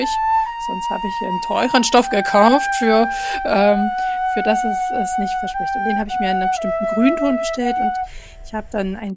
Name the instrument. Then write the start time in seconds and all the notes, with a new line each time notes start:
flute
0.00 A5
0.45 A#5
2.01 G5
3.52 F#5
5.52 G5
6.07 F#5
6.56 E5
7.58 F#5